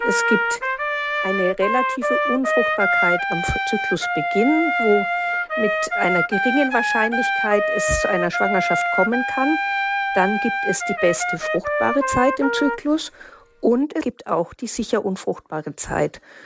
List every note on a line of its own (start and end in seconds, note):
0.00 0.60 A#4
0.61 0.78 C5
0.78 1.58 D5
1.60 2.00 C5
2.01 2.41 D5
2.43 2.78 D#5
2.78 3.18 F5
3.18 3.98 G5
4.00 5.49 F5
5.49 5.89 D#5
5.90 6.30 F5
6.30 6.70 G5
6.70 7.10 G#5
7.11 7.50 G5
7.50 8.30 D#5
8.32 9.11 F5
9.11 10.79 G5
10.79 10.97 F5
10.97 11.17 D#5
11.19 11.39 F5
11.40 11.60 D#5
11.64 12.00 D5
12.00 12.40 C5
12.41 12.81 A#4